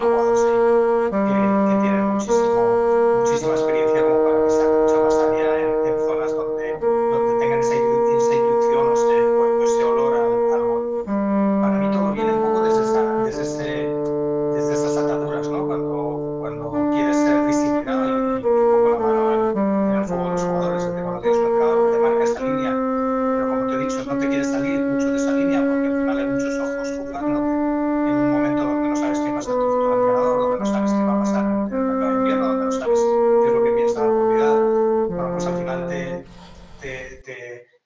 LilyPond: \new Staff \with { instrumentName = "bassoon" } { \time 4/4 \tempo 4 = 53 ais4 g4 ais4 dis4~ | dis2 ais2~ | ais4.~ ais16 g4 a4 d16~ | d2~ d8. d'4 c'16~ |
c'16 ais8 a8 g8 f4 ais4 c'16~ | c'4~ c'16 cis'2~ cis'8. | d'2 b4 g4 | c'4 ais4 a4 f4 | }